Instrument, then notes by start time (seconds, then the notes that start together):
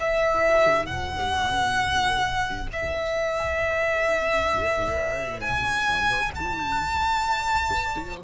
violin
0.00 E5
0.86 F#5
2.72 E5
5.40 G#5
6.35 A5